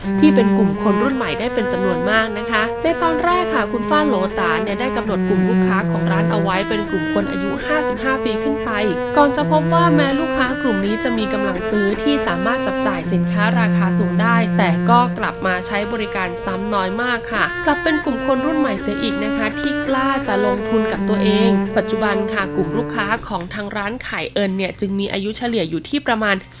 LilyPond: \new Staff \with { instrumentName = "cello" } { \time 4/4 \tempo 4 = 83 g4 gis8 ais8 b4 ais4 | b8 a8 gis4 a8 gis8 fis4 | e4 e'8 dis'8 cis'8 b8 a4 | b4 e4 c'8 d'8 e'8 c'8 |
a16 f'16 a8 c'4 f2~ | f4 ais2. | f'4 c'4 cis'4 d'8 cis'8 | b8 a8 g4 a4 d4 | }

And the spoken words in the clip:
ที่เป็นกลุ่มคนรุ่นใหม่ได้เป็นจำนวนมากนะคะ ในตอนแรกค่ะคุณฟ้านโหลตาเนี่ยได้กำหนดกลุ่มลูกค้าของร้านเอาไว้เป็นกลุ่มคนอายุ 55 ปีขึ้นไป ก่อนจะพบว่าแม้ลูกค้ากลุ่มนี้จะมีกำลังซื้อที่สามารถจับจ่ายสินค้าราคาสูงได้ แต่ก็กลับมาใช้บริการซ้ำน้อยมากค่ะ กลับเป็นกลุ่มคนรุ่นใหม่เสียอีกนะคะ ที่กล้าจะลงทุนกับตัวเอง ปัจจุบันค่ะกลุ่มลูกค้าของทางร้านไข่เอิญเนี่ยจึงมีอายุเฉลี่ยอยู่ที่ประมาณ